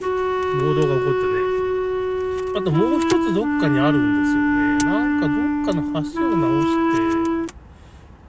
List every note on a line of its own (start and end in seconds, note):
0.00 2.71 F#4
2.71 3.39 E4
3.39 6.12 D4
6.12 7.48 E4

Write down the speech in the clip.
暴動が起こってね。あともう一つどっかにあるんですよね。なんかどっかの橋を直して、